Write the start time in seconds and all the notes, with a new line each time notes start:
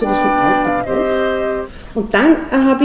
0.00 B3 D4 D5 G5
0.64 F5
0.83 C4 G4 C5 D#5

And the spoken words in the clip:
sowas im Alter auch? Und dann habe